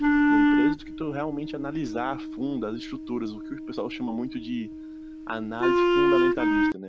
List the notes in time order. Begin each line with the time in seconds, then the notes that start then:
0.00 D4
0.74 D#4
5.59 F4
6.36 D#4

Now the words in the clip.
da empresa do que tu realmente analisar a fundo as estruturas, o que o pessoal chama muito de análise fundamentalista, né?